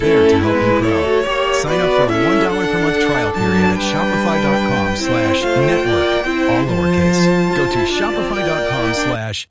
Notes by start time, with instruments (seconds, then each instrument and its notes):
0.00 cello A3, viola C#4, violin E4 A4
0.41 cello G#3, viola E4, violin B4
0.52 viola B3
0.63 viola E4
0.82 cello A3, violin A4 C#5
1.03 viola F#4
1.23 cello A#3, viola G4, violin C#5
1.65 cello B3, viola F#4, violin B4 D5
2.07 cello C#4, viola E4, violin A4 E5
2.48 viola D4, cello D4, violin F#5
3.33 cello F#3, violin A5
3.75 cello G3, violin B4 G5
4.98 cello C4, viola E4, violin C5
5.39 cello A3, viola F4, violin F5
5.61 violin G5
5.84 cello A#3, violin D5
6.24 cello C4, viola E4, violin C5
6.67 cello F3, viola F4, violin A5
7.50 cello F4
7.74 cello E4
7.89 cello D4, violin D5
8.14 cello C4
8.32 cello A#3, violin G5
8.77 viola E4
8.95 viola D4